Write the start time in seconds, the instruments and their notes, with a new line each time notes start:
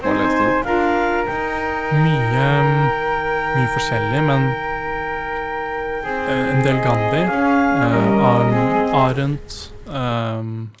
0.00 double bass C4, saxophone D#4, flute C5, clarinet G#5
0.63 double bass D4, saxophone F4, flute A#4, clarinet F5
1.25 saxophone D#4, double bass D#4, clarinet G5
2.48 double bass D#3
6.03 double bass C4, flute G#4
6.67 clarinet D#5
7.26 saxophone C#4, double bass C#4, clarinet F5
7.89 double bass G3, flute A#4, clarinet D#5
8.50 double bass G#3, saxophone C4, flute G#4